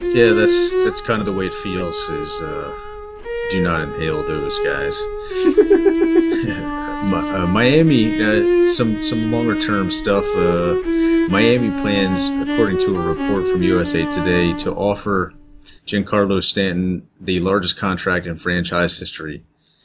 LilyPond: \new Staff \with { instrumentName = "viola" } { \time 4/4 \tempo 4 = 130 f'4. fis'8 gis'2~ | gis'2. ais'4 | gis'2.~ gis'8 fis'8 | e'2 d'2~ |
d'4 dis'4 f'4 dis'4~ | dis'2 gis'4 fis'8 e'8~ | e'8 d'8 cis'2 d'8 fis'8 | g'8 cis'8 fis'8 e'8 d'2 | }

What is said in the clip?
Yeah, that's that's kind of the way it feels. Is uh, do not inhale those guys. uh, Miami, uh, some some longer term stuff. Uh, Miami plans, according to a report from USA Today, to offer Giancarlo Stanton the largest contract in franchise history.